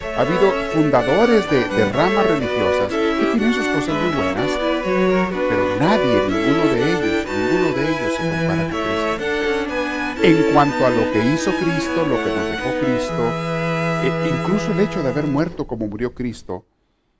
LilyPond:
<<
  \new Staff \with { instrumentName = "violin" } { \time 4/4 \tempo 4 = 124 e''2 fis''4 g''8 fis''8 | e''4 d''4 e''4 fis''4 | e''4 d''4 cis''4 b'4 | d''4 e''4 fis''8 g''8 a''4 |
gis''2 e''4 fis''4 | gis''4 a''2 gis''4~ | gis''4 fis''4. e''4.~ | e''1 | }
  \new Staff \with { instrumentName = "violin" } { \time 4/4 cis''2 d''4. b'8 | cis''4 b'4 a'8 g'8 fis'4 | b'8 cis''8 fis'8 b'4 ais'8 fis'4 | b'4 a'2 b'4~ |
b'2 cis''4 a'4 | b'4 a'4 b'2 | cis''2 b'2~ | b'1 | }
  \new Staff \with { instrumentName = "viola" } { \time 4/4 a'2. d'4 | a'4 fis'4 e'4 d'4~ | d'8 cis'8 d'8 e'8 fis'4 d'4 | fis'4 e'4 d'8 e'8 fis'4 |
e'2. d'4~ | d'4 e'4 b4 e'4~ | e'2 dis'4 gis'4~ | gis'1 | }
  \new Staff \with { instrumentName = "cello" } { \time 4/4 a8 b8 cis'8 a8 d'8 cis'8 b8 g8 | a4 b4 cis'4 d'4 | gis8 ais8 b4 fis4 b4~ | b4 cis'4 d'4 dis'4 |
e'4 e4 a4 d'8 cis'8 | b4 cis'4 dis'4 e'8 dis'8 | cis'8 b8 a4 b4 e4~ | e1 | }
>>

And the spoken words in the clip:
Ha habido fundadores de, ramas religiosas que tienen sus cosas muy buenas, pero nadie, ninguno de ellos, ninguno de ellos se compara con Cristo. En cuanto a lo que hizo Cristo, lo que nos dejó Cristo, eh, incluso el hecho de haber muerto como murió Cristo,